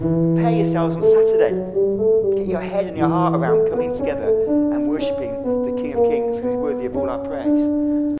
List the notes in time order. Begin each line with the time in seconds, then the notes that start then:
0.00 E3
1.00 A3
1.48 F#3
1.73 G3
1.98 A3
2.22 G3
2.45 F#3
2.97 E3
3.46 A3
3.73 B3
3.98 C#4
4.23 A3
4.47 D4
4.98 C#4
5.44 B3
5.94 A#3
6.42 B3
6.93 C#4
7.43 D4